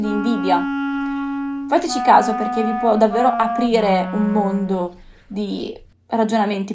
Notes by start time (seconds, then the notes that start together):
0.00 C#4
1.85 B3
3.08 A#3
3.70 F#3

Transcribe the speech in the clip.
di invidia. Fateci caso perché vi può davvero aprire un mondo di ragionamenti,